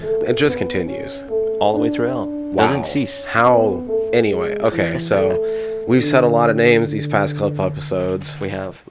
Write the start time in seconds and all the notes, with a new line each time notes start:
0.00 A3
0.46 B3
0.86 C#4
1.28 A3
1.73 D4
2.59 C#4
3.44 B3
3.86 A3
4.28 G#3
4.70 E3
5.15 A3
5.96 D3